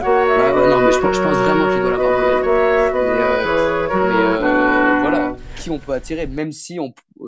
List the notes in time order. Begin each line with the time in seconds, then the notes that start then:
0.00 A#3 F#4 C#5 F#5
0.28 E5
0.51 B3 B4 D#5
1.01 F#3 A#4 C#5
1.95 B3 B4 D#5
2.41 A#3 C#5 E5
2.91 B3 B4 D#5
3.40 E3 G#4 C#5
3.89 F#3 F#4 A#4
4.13 E4
4.38 B2 D4 F#4 B4